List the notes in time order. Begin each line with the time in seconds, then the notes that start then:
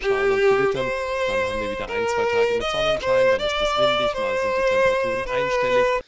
0.02 G4
0.74 C5
1.87 A#4
2.60 D#5
3.01 C5
3.39 D5
4.13 C5
5.26 B4